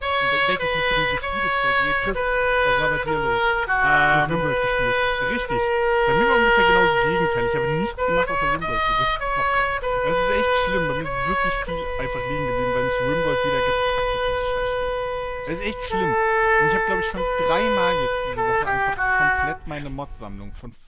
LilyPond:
\new Staff \with { instrumentName = "oboe" } { \time 4/4 \tempo 4 = 98 cis''4 b'4 cis''4. b'8~ | b'4 ais'4 fis'4 b'4~ | b'4 ais'2.~ | ais'4 b'8 cis''8 dis''4 cis''4 |
b'2 cis''4 b'4~ | b'1~ | b'2 a'2 | b'2 a'8 g'8 fis'4 | }